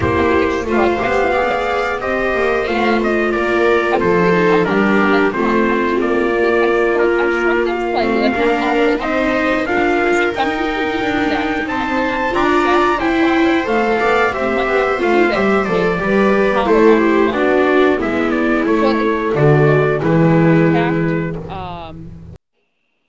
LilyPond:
<<
  \new Staff \with { instrumentName = "trumpet" } { \time 4/4 \tempo 4 = 90 c''4 f''2 dis''4 | f''8 dis''8 d''4 c''4 ais'4 | c''4 d''4. ais'4 f''8~ | f''4. dis''4 f''4 g''8~ |
g''4. a''4 ais''4 g''8~ | g''8 f''4 e''4 f''8 e''8 d''8~ | d''4 c''4 d''4 e''8 d''8 | cis''4 d''4 b'2 | }
  \new Staff \with { instrumentName = "viola" } { \time 4/4 g'4 c''4 d''4 c''4~ | c''4 ais'4 a'4 g'4 | f'1~ | f'8 ais'4 c''4 ais'4.~ |
ais'4. c''4 d''4 c''8~ | c''4 d''8 c''2~ c''8 | b'4 a'8 g'8 fis'4 e'4~ | e'4 fis'4 e'2 | }
  \new Staff \with { instrumentName = "viola" } { \time 4/4 e'4 f'8 g'8 gis'4 g'4 | f'2~ f'8 dis'8 d'4 | c'4. ais2~ ais8 | c'8 d'4 dis'4 f'4 dis'8~ |
dis'2~ dis'8 f'4 e'8~ | e'8 a'4 g'4 f'8 g'8 a'8 | g'4 e'4 d'4 b4 | a2 gis2 | }
  \new Staff \with { instrumentName = "double bass" } { \time 4/4 ais4 a8 b4. c'8 ais8 | a4 ais4 f4 g4 | a4 ais2. | a8 ais4 c'4 d'4 dis'8~ |
dis'8 d'4 c'4 d'4 e'8~ | e'8 a8 b8 c'8 b8 a8 g8 f8 | g4 a4 b4 gis4 | a4 d4 e2 | }
>>